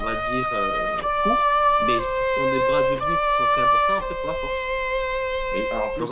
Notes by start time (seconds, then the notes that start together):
0.00 D#5
1.02 D5
1.98 C5
3.00 D5
4.00 C5